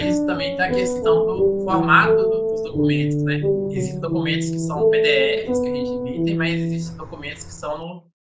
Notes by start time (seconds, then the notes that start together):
0.00 D4
0.33 C#4
0.68 B3
1.02 A3
1.37 G3
1.69 E3
2.02 A3
2.74 D3
3.41 G3
3.74 F#3
4.07 E3
4.77 A3
5.46 B3
6.14 E3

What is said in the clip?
isso também está a questão do formato dos documentos, né? Existem documentos que são PDFs que a gente emite, mas existem documentos que são no